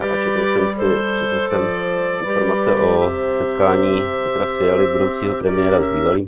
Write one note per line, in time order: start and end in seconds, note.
0.00 1.50 G3
0.00 0.75 G4
0.00 0.75 B4
0.00 0.76 D5
0.75 2.25 A4
0.75 2.22 C5
0.75 1.49 C5
1.49 2.24 F3
1.49 2.99 D5
2.22 2.99 G3
2.22 6.18 G4
2.22 2.97 B4
2.99 4.67 C3
2.99 5.41 C5
2.99 5.43 E5
4.67 5.42 C4
5.41 6.18 C#4
5.41 6.16 A#4
5.41 5.81 D5
5.81 6.18 E5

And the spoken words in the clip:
a četl jsem si, četl jsem informace o setkání Petra Fialy, budoucího premiéra s bývalým